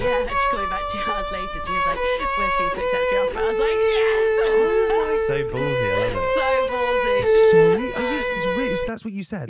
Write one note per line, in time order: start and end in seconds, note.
0.00 0.28 B4
0.29 0.56 C#5
0.56 1.66 D5
1.66 1.94 C#5
1.95 2.19 B4
2.19 2.74 C#5
2.76 3.31 B4
3.34 5.56 A4
5.56 6.11 B4
6.14 6.68 C5
6.68 7.22 B4
7.22 7.78 A4
7.78 8.89 B4